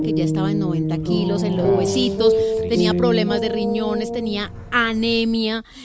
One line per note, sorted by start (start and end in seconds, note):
0.00 1.06 D#3
1.06 1.60 F3
1.63 2.17 G3
2.17 2.71 A3
2.73 3.27 F3
3.27 4.36 A#3